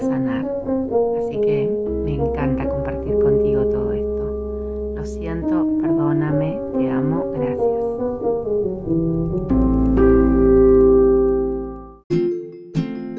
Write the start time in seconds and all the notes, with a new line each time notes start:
0.00 C4
0.42 C#4
0.65 C4
0.90 A#3
1.33 G#3
2.18 A#3
2.39 C4
2.62 C#4
3.06 G#3
5.42 D#4
5.83 E4
6.29 C#4
6.72 C4
7.14 C#4
7.36 B3
7.58 A#3
7.98 B3
8.22 A#3
8.44 G#3
8.62 F#3
8.86 E3
9.31 F#3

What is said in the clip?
sanar. Así que me encanta compartir contigo todo esto. Lo siento, perdóname, te amo, gracias.